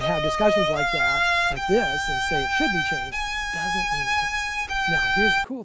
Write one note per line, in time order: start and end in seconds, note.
0.00 0.76 D#5
0.76 1.54 F5
1.56 3.12 G5
3.12 4.68 G#5
4.69 5.44 G5